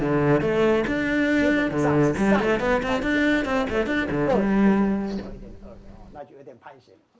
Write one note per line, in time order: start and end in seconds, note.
0.00 0.41 D3
0.41 0.84 A3
0.87 1.71 D4
1.71 2.14 D3
2.17 2.39 G3
2.39 2.59 A3
2.59 2.81 B3
2.82 3.02 C4
3.02 3.45 D4
3.45 3.67 C4
3.69 3.86 A3
3.86 4.08 D4
4.10 4.31 D3
4.31 5.18 G3